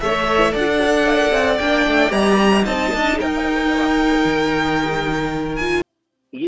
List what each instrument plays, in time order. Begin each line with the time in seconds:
0.00 cello A3, viola A4, violin C#5 E5
0.51 cello D4, violin D5 F#5
1.32 cello C4
1.58 cello A#3, viola D4, violin G5
1.86 cello A3
2.10 cello G3, viola G4, violin A#5
2.62 cello C4, viola D#4, violin D#5 A5
2.93 cello D4
3.18 cello D#4, violin A#4 G5
4.24 cello D#3
5.55 viola F4, violin G#5